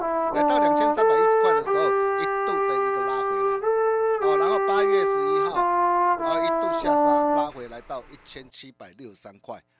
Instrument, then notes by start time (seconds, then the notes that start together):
trombone
0.00 E4
0.34 D4
0.97 A4
1.66 G4
3.61 A4
4.21 G4
5.55 F4
6.18 E4
6.83 D4